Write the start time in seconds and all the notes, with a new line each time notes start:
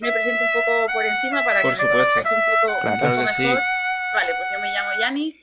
0.02 E5
0.87 F#5
1.32 E5
1.78 D5
2.24 E5
2.67 F#5